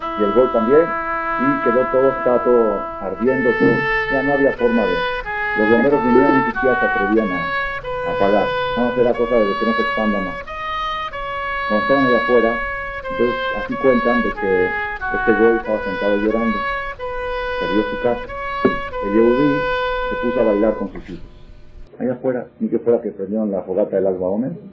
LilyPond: \new Staff \with { instrumentName = "oboe" } { \time 4/4 \tempo 4 = 92 e'1~ | e'4 a'2 b'4 | gis'4 a'4 fis'4 cis''4 | b'2 cis''2 |
dis''4 cis''2. | c''4 cis''4 gis'4 fis'4 | b'4 cis''4 b'2 | cis''4 b'2. | }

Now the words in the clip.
y el gol también, y quedó todo, estaba todo ardiendo, todo, ya no había forma de... Los bomberos vinieron ni siquiera se atrevían a, apagar, nada más era cosa de que no se expanda más. Cuando estaban allá afuera, entonces así cuentan de que este Goy estaba sentado llorando, perdió su casa. El Yehudí se puso a bailar con sus hijos. Allá afuera, ni que fuera que prendieron la fogata del Alba